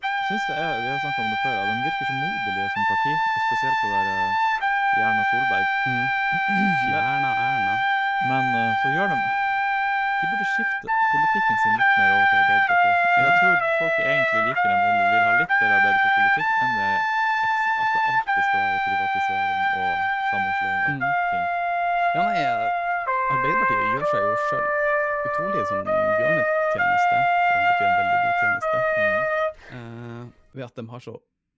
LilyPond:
\new Staff \with { instrumentName = "trumpet" } { \time 4/4 \tempo 4 = 65 g''2. a''4~ | a''4 g''2.~ | g''2.~ g''8. a''16~ | a''8. g''4 f''4 e''4 f''16~ |
f''8. g''4 a''2 g''16~ | g''2~ g''8. f''4~ f''16~ | f''4 c''4 d''2 | dis''4 f''2 dis''4 | }